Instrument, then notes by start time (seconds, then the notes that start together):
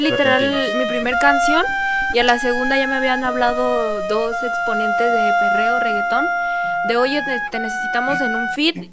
clarinet
0.03 C#5
0.51 D#5
1.10 F5
1.61 G5
2.17 G#5
3.24 D#5
4.29 F5
6.95 G#5
7.52 F#5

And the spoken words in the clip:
literal repentinos. mi primer canción y a la segunda ya me habían hablado dos exponentes de perreo, reggaetón, de oye, te necesitamos en un feed